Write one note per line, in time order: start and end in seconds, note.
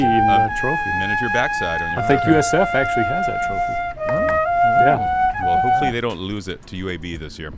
0.00 0.47 G5
0.47 1.96 G#5
1.96 3.94 F5
3.96 4.45 D#5
4.45 4.95 F5
4.95 5.32 F#5
5.33 5.40 G#5
5.40 5.90 F#5